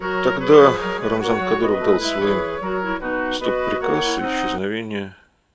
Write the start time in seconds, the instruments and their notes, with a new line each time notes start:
0.00 bassoon F#3, clarinet F#4, oboe A#4, flute C#5
0.39 clarinet G#4, oboe B4
0.59 bassoon F3
0.80 bassoon F#3, oboe A#4
0.98 bassoon G#3, oboe B4
1.17 bassoon A#3, clarinet F#4, oboe C#5, flute F#5
1.38 bassoon F#3
1.59 bassoon B3, flute D#5
1.71 oboe B4
1.79 bassoon A3
1.97 bassoon G#3, clarinet E4, flute E5
2.19 bassoon E3, clarinet G#4, flute C#5
2.61 bassoon F#3, clarinet F#4, oboe A#4
2.82 clarinet E4
2.99 bassoon B2, clarinet D#4, oboe F#4, flute B4
3.39 bassoon B3, clarinet F#4, oboe B4, flute D#5
3.80 bassoon A#3, oboe C#5, flute F#5
4.01 clarinet E4
4.18 bassoon C4, clarinet D#4, oboe D#5